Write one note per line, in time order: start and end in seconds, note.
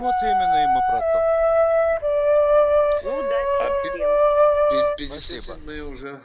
0.00 0.99 F#5
0.99 1.99 E5
2.01 3.01 D5
3.02 3.98 C#5
3.98 4.98 D5